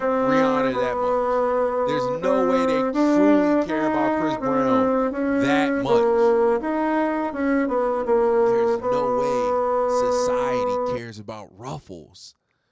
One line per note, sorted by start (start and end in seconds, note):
0.00 0.72 C4
0.72 2.18 B3
2.21 2.93 C4
2.93 3.66 D4
3.68 4.40 D#4
4.40 5.11 C4
5.11 5.84 C#4
5.87 6.60 A#3
6.60 7.33 D#4
7.33 7.68 C#4
7.68 8.04 B3
8.05 8.78 A#3
8.80 10.98 B3